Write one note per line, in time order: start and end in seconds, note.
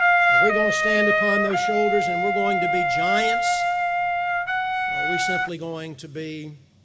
0.00 0.49 F5
0.49 1.49 D#5
1.52 4.46 F5
4.46 5.46 F#5